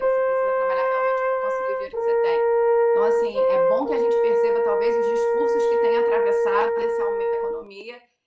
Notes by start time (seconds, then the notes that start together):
0.00 C5
1.93 A#4
3.34 C5
3.85 A#4